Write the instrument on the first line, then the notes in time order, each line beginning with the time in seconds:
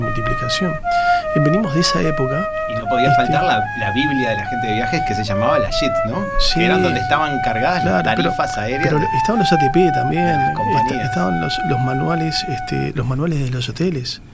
flute
0.00 D#5
0.82 F5
1.21 D#5
1.62 C#5
2.01 D#5
2.84 F5
3.24 F#5
3.64 G#5
4.44 F#5
5.26 D5
5.69 E5
6.10 C#5
6.48 F#5
8.70 G5
8.93 A5
9.34 G5
9.71 F#5
10.14 G5
10.55 A5
10.92 F#5